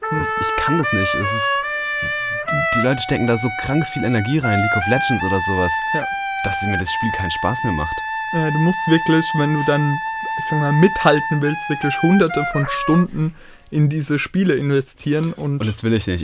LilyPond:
\new Staff \with { instrumentName = "trumpet" } { \time 4/4 \tempo 4 = 147 a'2 d''4 cis''4 | d''2 e''4 fis''4~ | fis''2~ fis''8. f''4 g''16~ | g''8. a''2 g''4~ g''16~ |
g''8. a''2.~ a''16~ | a''1~ | a''1 | gis''4 g''4 f''8. dis''16 cis''4 | }